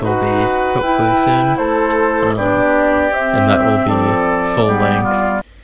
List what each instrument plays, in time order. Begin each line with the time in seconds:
0.00 bassoon D#4, clarinet F#4, oboe B4, flute F#5
0.81 bassoon E4, clarinet E4, flute G5
1.57 bassoon A3, oboe A4, flute C5
2.35 bassoon B3, clarinet D4, oboe G4, flute D5
3.10 bassoon C4, clarinet C4, flute E5
3.87 bassoon F3, oboe A4, flute D5
4.66 bassoon G3, clarinet B3, oboe G4
5.03 oboe F4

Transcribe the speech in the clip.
will be hopefully soon. Um, and that will be full length